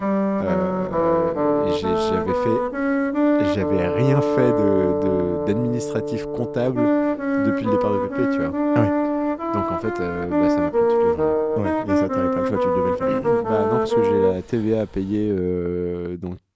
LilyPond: \new Staff \with { instrumentName = "bassoon" } { \time 4/4 \tempo 4 = 134 g4 fis4 e4 d4 | a4 b4 cis'4 d'4 | d1~ | d2. d'4 |
cis'4 b4 cis'4 d'4~ | d'4 e'4 f'4 d'4 | ais4 dis4 dis'8 d'8 c'4 | b4 c'8 ais8 a4 ais4 | }